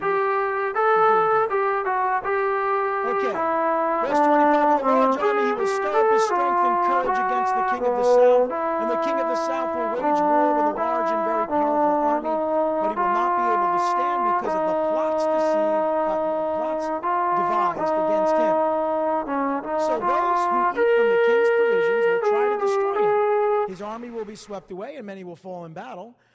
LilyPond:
\new Staff \with { instrumentName = "trombone" } { \time 4/4 \tempo 4 = 81 g'4 a'4 g'8 fis'8 g'4~ | g'8 e'4 d'4 c'8 gis'8 g'8 | a'8 f'4 fis'4 b4 e'8~ | e'4. d'4 e'4 d'8~ |
d'8 dis'4 f'2 dis'8~ | dis'2. f'4 | dis'2 cis'8 dis'8 f'4 | ais'2 gis'8 g'8 gis'4 | }